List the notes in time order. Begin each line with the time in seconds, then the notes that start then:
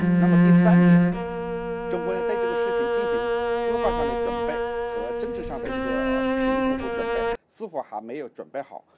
0.00 F3
1.12 A#3
5.68 C4
6.79 A#3